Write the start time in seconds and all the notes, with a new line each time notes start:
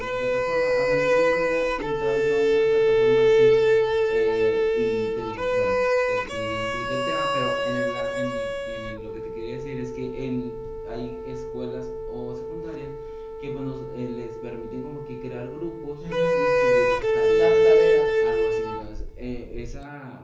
0.00 B4
1.82 A4
5.36 B4
6.28 C#5
8.96 A4
16.12 B4
17.01 A4